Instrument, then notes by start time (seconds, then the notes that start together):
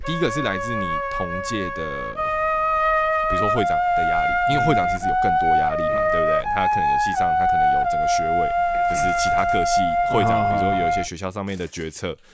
flute
0.03 C#5
2.15 D#5
3.56 F5
5.00 F#5
5.69 D#5
6.43 G#5
7.14 F#5
7.84 F5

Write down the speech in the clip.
第一个是来自你同届的，比如说会长的压力，因为会长其实有更多压力嘛，嗯对不对？他可能有系上，他可能有整个学位，就是其他各系会长，比如说有一些学校上面的决策，